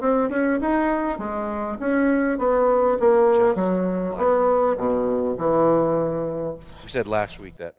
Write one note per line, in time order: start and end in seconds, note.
0.00 0.29 C4
0.29 0.59 C#4
0.60 1.18 D#4
1.18 1.77 G#3
1.79 2.38 C#4
2.38 2.97 B3
2.99 3.55 A#3
3.55 4.14 F#3
4.17 4.76 B3
4.77 5.36 B2
5.37 6.56 E3